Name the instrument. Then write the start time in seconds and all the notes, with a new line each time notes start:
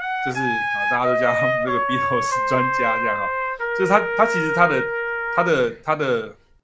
trumpet
0.00 F#5
0.34 G#5
1.02 D#5
1.66 C#5
2.31 C5
3.59 A#4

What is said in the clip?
就是啊，大家都叫他那个 Beatles 专家这样啊。就是他他其实他的他的他的